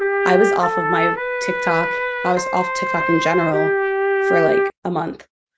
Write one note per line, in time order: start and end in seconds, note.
0.00 0.59 G4
0.61 1.16 A4
1.16 2.34 B4
2.35 3.53 C5
3.53 4.70 G4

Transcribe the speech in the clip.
i was off of my tiktok i was off tiktok in general for like a month